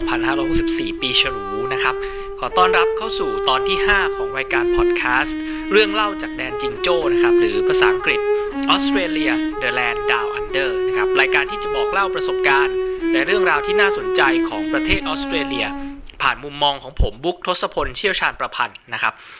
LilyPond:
\new Staff \with { instrumentName = "viola" } { \time 4/4 \tempo 4 = 120 e'2 g'2~ | g'4 a'4 g'2~ | g'4 f'4 dis'2~ | dis'4 gis'8 fis'8 f'4 fis'4 |
gis'4 cis'4 dis'4 gis'4~ | gis'4 fis'2 gis'4 | fis'2 e'8 fis'8 gis'4 | fis'8 e'8 dis'4 cis'2 | }